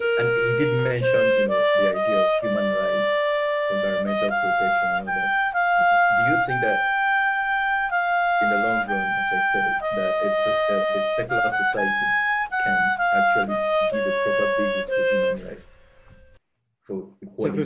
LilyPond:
\new Staff \with { instrumentName = "clarinet" } { \time 4/4 \tempo 4 = 125 ais'2 c''4 d''4 | dis''4 d''2.~ | d''8 dis''8 f''4. g''4 f''8~ | f''4. g''2~ g''8~ |
g''8 f''2 g''4.~ | g''8 dis''2. f''8 | fis''8 gis''4. fis''4 f''4 | dis''4 cis''2 c''4 | }